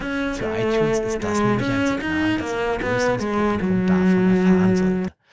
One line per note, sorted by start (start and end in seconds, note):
0.00 0.38 C#4
0.40 1.20 A3
1.21 1.59 G#3
1.59 1.99 C#4
2.01 2.40 D#4
2.40 2.80 A#3
2.82 3.19 B3
3.19 3.59 G#3
3.61 5.08 F#3